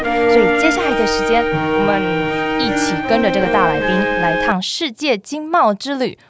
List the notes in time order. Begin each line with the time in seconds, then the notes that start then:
0.00 A#3 D4 A#4 F5
0.79 D#4 G5
1.52 D#3
2.28 D#4
2.66 D4
3.03 C4 C5
3.43 A#3
3.79 G#3 G#5